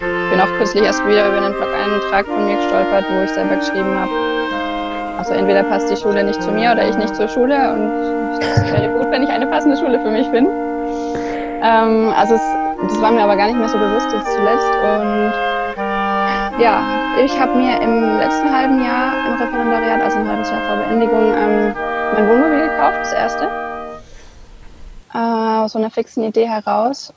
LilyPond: <<
  \new Staff \with { instrumentName = "flute" } { \time 4/4 \tempo 4 = 80 c''4. d''8 dis''4 f''4 | g''2 f''2 | g''2 f''2~ | f''1 |
g''4 ais''4 gis''4 g''4 | f''4 g''4 gis''4 f''4 | g''4 gis''4 g''4 f''4~ | f''4 dis''2. | }
  \new Staff \with { instrumentName = "oboe" } { \time 4/4 a'4 g'4 c''4 ais'4~ | ais'4 c''2 ais'4~ | ais'1~ | ais'1~ |
ais'2 dis''4 d''4 | c''4 d''4 c''4. ais'8~ | ais'4 c''4 g'4 c''4 | ais'8 gis'8 g'2. | }
  \new Staff \with { instrumentName = "clarinet" } { \time 4/4 f'4 dis'8 f'8 g'4 f'4 | dis'2. d'4 | dis'2 d'2~ | d'1 |
dis'4 f'4 dis'4 g'4 | gis'4 ais'4 dis'4 f'4 | dis'1 | d'4 ais2. | }
  \new Staff \with { instrumentName = "bassoon" } { \time 4/4 f4 c'2 d'4 | dis'8 d'8 c'8 ais8 gis4 ais4 | dis8 f8 g8 dis8 ais2~ | ais1 |
dis'4 d'4 c'4 ais4 | gis4 g4 c'4 d'4 | dis'4 c'4 ais4 gis4 | ais4 dis2. | }
>>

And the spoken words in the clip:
bin auch kürzlich erst wieder über einen Blog-Eintrag von mir gestolpert, wo ich selber geschrieben habe, also entweder passt die Schule nicht zu mir oder ich nicht zur Schule und es wäre gut, wenn ich eine passende Schule für mich finde. Ähm, also es, das war mir aber gar nicht mehr so bewusst jetzt zuletzt. Und ja, ich habe mir im letzten halben Jahr im Referendariat, also ein halbes Jahr vor Beendigung, ähm, mein Wohnmobil gekauft, das erste. Äh, aus so einer fixen Idee heraus.